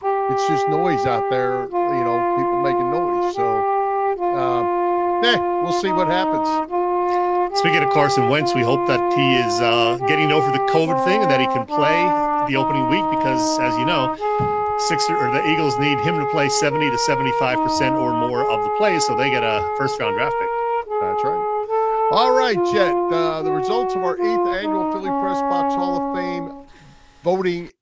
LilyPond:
\new Staff \with { instrumentName = "saxophone" } { \time 4/4 \tempo 4 = 72 g'2 f'2 | g'4 f'2 dis'4 | f'4 g'4 f'2 | g'4 c'4 d'4 dis'4~ |
dis'4 gis'2. | ais'4 dis'4 gis'2 | ais'4 gis'4 a'4 f'4 | fis'4 f'8 dis'8 cis'2 | }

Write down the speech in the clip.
it's just noise out there, you know, people making noise. So, uh, eh, we'll see what happens. Speaking of Carson Wentz, we hope that he is uh, getting over the COVID thing and that he can play the opening week because, as you know, Sixer or the Eagles need him to play 70 to 75% or more of the plays so they get a first round draft pick. That's right. All right, Chet. Uh, the results of our eighth annual Philly Press Box Hall of Fame voting